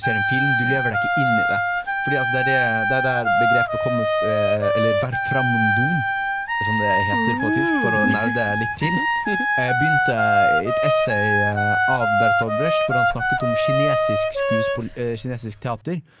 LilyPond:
\new Staff \with { instrumentName = "clarinet" } { \time 4/4 \tempo 4 = 130 g''2 f''2 | g''2. f''4 | dis''2 d''4 g''4~ | g''2 ais''2 |
gis''2. ais''4 | gis''4 fis''4 f''4 dis''4 | gis''4 fis''4 f''4 dis''4 | f''8 fis''8 dis''2 cis''4 | }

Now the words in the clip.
ser en film, du lever deg ikke inn i det. Fordi altså, det, er det, det er der begrepet kommer uh, Eller verframundung, som det heter på tysk, for å nerde litt til. Eh, begynte et essay av Bertolt Brecht, hvor han snakket om kinesisk, kinesisk teater,